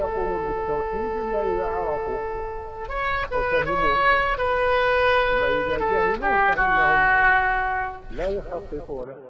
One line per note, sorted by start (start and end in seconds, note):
0.00 2.88 A4
2.88 3.25 C#5
3.31 3.65 B4
3.65 4.37 C#5
4.37 5.79 B4
5.79 6.16 A4
6.22 6.56 G4
6.56 8.02 F#4